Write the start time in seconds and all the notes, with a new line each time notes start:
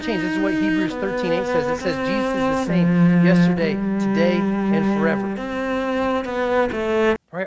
0.00 D#4
0.89 B3
1.80 C4
2.67 F3
3.59 G3
5.36 C4
6.24 B3
6.72 A3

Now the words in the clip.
change. This is what Hebrews 13 8 says. It says, Jesus is the same yesterday, today, and forever. Right?